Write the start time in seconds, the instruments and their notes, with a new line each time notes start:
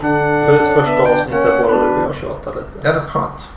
0.00 tuba D3, trombone D4, horn A4, trumpet F#5
0.43 tuba D4
0.63 tuba C#4
0.84 tuba B3, horn B4, trumpet E5
1.05 trumpet G5
1.28 tuba A#3, trombone C#4, horn C#5, trumpet F#5
1.67 tuba B3, trombone D4, horn F#4, trumpet B4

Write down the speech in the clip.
För ett första avsnitt där bara du och jag tjatar lite. det är skönt.